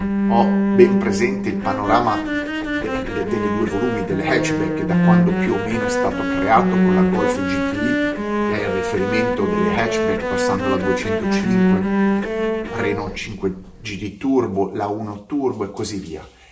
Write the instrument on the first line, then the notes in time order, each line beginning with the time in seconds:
cello
0.00 G3
1.63 C4
1.84 D4
2.06 D#4
2.26 D4
2.46 D#4
2.65 D4
2.85 C4
3.07 A#3
3.27 G#3
3.68 A#3
4.10 D#3
4.88 F3
5.30 F#3
5.48 A#3
5.73 B3
6.11 C#4
6.55 F#3
7.15 B3
7.35 C#4
7.75 D4
8.16 G#3
8.56 A#3
8.98 B3
9.38 G#3
9.79 A3
10.20 B3
10.59 C4
10.81 B3
11.03 A3
11.22 G3
11.43 F#3
11.82 G3
12.24 A3
12.66 A#3